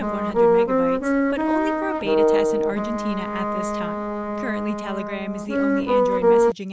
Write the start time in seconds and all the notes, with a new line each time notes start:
0.00 G#3
0.33 A#3
0.66 C4
1.00 C#4
1.36 D#4
2.04 D#3
2.75 G#3
5.47 C#4
5.86 B3
6.21 A#3